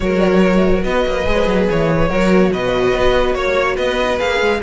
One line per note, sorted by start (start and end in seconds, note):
0.00 0.84 F#3
0.00 1.24 F#4
0.00 0.85 A#4
0.00 0.83 C#5
0.83 1.05 B3
0.83 2.08 B4
0.83 1.67 D#5
1.06 1.26 A#3
1.25 1.47 G#3
1.25 2.09 G#4
1.47 1.67 F#3
1.70 2.10 E3
1.70 2.53 C#5
2.08 2.52 F#3
2.08 4.18 F#4
2.08 2.50 A#4
2.52 2.93 B2
2.52 3.36 B4
2.52 3.34 D#5
2.93 3.35 B3
3.34 3.76 A#3
3.34 3.76 C#5
3.34 3.75 C#5
3.75 4.19 B3
3.75 4.59 B4
3.75 4.19 D#5
4.18 4.41 A#3
4.18 4.60 G#4
4.18 4.61 F5
4.41 4.62 G#3